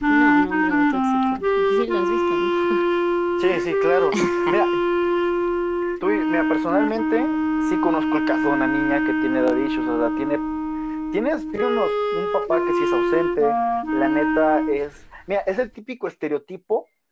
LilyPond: \new Staff \with { instrumentName = "clarinet" } { \time 4/4 \tempo 4 = 130 d'4 dis'8 d'8 c'4 g'4 | f'1 | g'4 f'2.~ | f'4 dis'4. d'8 dis'4~ |
dis'1~ | dis'1~ | dis'4 gis'2 f'4~ | f'4 ais4 dis'2 | }